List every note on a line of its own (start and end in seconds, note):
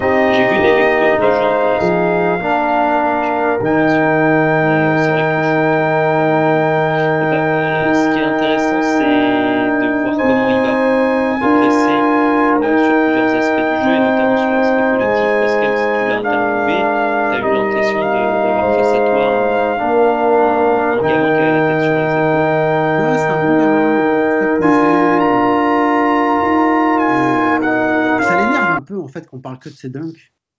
0.00 0.59 C4
0.00 2.39 D#4
0.00 1.20 G4
0.00 1.20 D#5
0.60 1.17 A#3
1.17 1.77 G#3
1.17 1.79 C5
1.17 3.61 F5
1.79 2.39 F3
1.79 2.39 G#4
2.39 3.59 A#3
2.39 3.59 D4
2.39 10.16 A#4
3.60 7.80 D#3
3.60 11.40 D#4
3.60 10.17 G5
7.81 9.00 D#4
9.00 10.20 D4
10.16 11.42 C4
10.16 11.36 C5
10.16 12.57 G#5
11.40 12.62 D4
11.40 12.61 F4
11.40 13.80 A#4
12.61 13.80 D#4
12.61 16.23 D#4
12.61 14.99 G5
13.80 15.00 C4
13.80 16.20 C5
14.99 17.40 G#3
14.99 16.19 G#5
16.20 17.39 D4
16.20 18.59 A#4
16.20 17.42 F5
17.39 18.61 G3
17.39 19.77 D#4
17.39 18.01 D#5
18.01 21.01 F5
18.59 19.80 G#3
18.59 19.79 C5
19.77 21.00 A#3
19.77 20.97 D4
19.77 28.79 A#4
21.01 23.39 D#3
21.01 24.61 D#4
21.01 24.61 G5
23.39 24.59 D#4
24.59 26.39 D4
24.59 27.61 F4
24.59 25.19 G#5
25.19 26.98 A#5
26.42 28.19 D#4
26.98 27.59 G#5
27.61 28.21 D#4
27.61 28.19 F#5
28.19 28.79 C#4
28.19 28.79 F4
28.19 28.79 F5